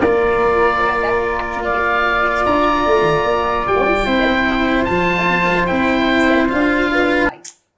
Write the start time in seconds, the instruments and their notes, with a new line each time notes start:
0.00 tuba A#3, cello F4, flute A#4, oboe D5
1.64 flute D5, oboe F5
2.45 tuba D4, oboe A#5
2.85 tuba A3
3.24 tuba A#3
3.67 tuba G3, oboe G5
4.05 tuba C4, cello E4, flute C5
4.84 tuba F3, cello F4, oboe A5
5.66 tuba C4, cello E4, oboe G5
6.48 tuba D4, cello F4, oboe F5
6.91 flute B4